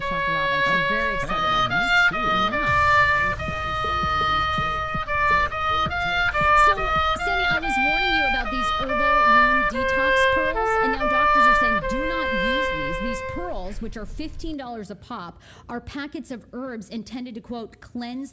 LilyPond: \new Staff \with { instrumentName = "oboe" } { \time 4/4 \tempo 4 = 142 cis''2. dis''4 | f''4 dis''4 d''2 | dis''1 | d''4 dis''4 f''4 d''4 |
dis''4 f''4 g''2 | dis''4 d''2 c''4~ | c''4 a'4 d''2 | c''1 | }